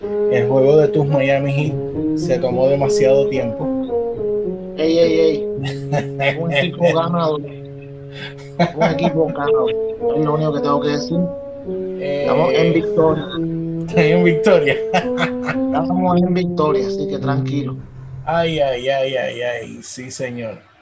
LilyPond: \new Staff \with { instrumentName = "tuba" } { \time 4/4 \tempo 4 = 108 gis2 cis'4 cis8 dis8 | f8 fis8 gis4 cis'8 c'8 ais8 gis8 | fis4 gis4 cis2~ | cis1 |
cis'4 a4 ais4 b4 | cis'4 fis4 b8 a8 gis8 fis8 | e4 a2 b4 | c'4 f4 g4 c4 | }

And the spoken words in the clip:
el juego de tus Miami Heat se tomó demasiado tiempo. Ey, ey, ey. Un equipo ganador. Un equipo ganador. Es lo único que tengo que decir. Estamos en Eh, victoria. en victoria. Estamos en victoria, así que tranquilo. Ay, ay, ay, ay, ay, sí, señor.